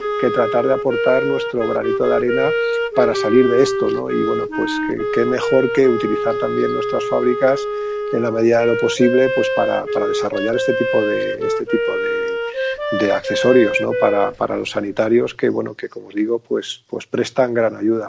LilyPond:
\new Staff \with { instrumentName = "clarinet" } { \time 4/4 \tempo 4 = 134 gis'2 ais'4. gis'8 | g'8 gis'8 ais'4. gis'8 g'4~ | g'4 gis'4 dis'4 gis'4 | ais'4 gis'2.~ |
gis'2. ais'4 | c''2 gis'4 cis''8 c''8~ | c''4. a'8 ais'2 | c''8 d''4 c''4. b'4 | }